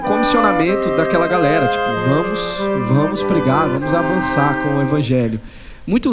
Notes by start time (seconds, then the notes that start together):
0.00 B3 D4 D5 G5
0.34 F5
0.65 C4 G4 C5 D#5
1.28 G#3 G#4 F5
1.92 F3 D#5
2.22 D5
2.56 G3 G4
2.84 D#4
3.14 G2 G4 B4
3.49 F4
3.79 C3 D#4 G4 C5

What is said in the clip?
comissionamento daquela galera, tipo, vamos, vamos pregar, vamos avançar com o evangelho. Muito